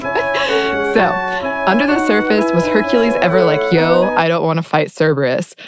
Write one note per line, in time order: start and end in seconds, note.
0.00 0.48 C#4
0.00 0.47 E4
0.00 2.12 C#5
0.00 0.48 G#5
0.48 0.71 A3
0.48 0.95 C#4
0.48 0.95 F#5
0.72 0.95 G#3
0.95 1.42 F#3
0.95 1.41 F#4
0.95 1.42 A5
1.41 1.89 C#4
1.41 1.87 E4
1.41 1.88 G#5
1.87 2.36 D#4
1.87 2.34 F#4
1.87 2.35 F#5
2.13 2.83 B4
2.36 3.75 E4
2.36 2.60 E4
2.36 3.29 G#5
2.61 2.81 D#4
2.81 3.04 C#4
2.81 3.76 C#5
3.07 3.30 B3
3.29 3.77 A3
3.29 3.99 F#5
3.75 4.22 B3
3.75 4.22 D#4
3.75 4.22 B4
4.00 4.22 G#5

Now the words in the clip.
so, under the surface, was Hercules ever like, yo, I don't want to fight Cerberus?